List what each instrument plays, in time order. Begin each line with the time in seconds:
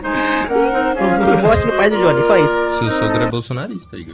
0.00 bassoon G#3, clarinet D#4, oboe C5, flute G#5
0.47 bassoon A#3, clarinet C#4, oboe A#4, flute F#5
0.71 bassoon C4, clarinet D#4
0.93 bassoon C#4, clarinet F4, oboe G#4, flute F5
1.18 clarinet G4, oboe A#4
1.42 bassoon G#3, clarinet G#4, oboe C5, flute D#5
1.66 clarinet F#4
1.89 bassoon A#3, clarinet F4, oboe A#4, flute D5
2.82 bassoon C4, clarinet D#4, flute D#5
3.08 oboe A4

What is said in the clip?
e vote no pai do Johnny, só isso. Seu sogro é bolsonarista, Igor.